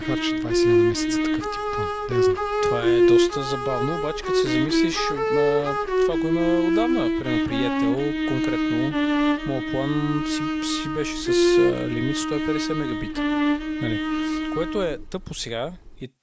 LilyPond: \new Staff \with { instrumentName = "viola" } { \time 4/4 \tempo 4 = 128 dis'4 f'4 dis'4 gis'4~ | gis'8 fis'8 gis'4 f'4 gis'4~ | gis'4 fis'8 dis'8 e'8 gis'8 a'4 | gis'8 fis'8 e'2~ e'8 dis'8 |
cis'4 dis'2 d'4 | dis'1 | f'4 dis'2. | d'4 dis'2. | }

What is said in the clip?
харчиш 20 лена на месец за такъв тип план. Да я знам. Това е доста забавно, обаче като се замислиш, това го има отдавна. Примерно при Yetel, конкретно, моят план си, си беше с а, лимит 150 мегабита. Нали? Което е тъпо сега и,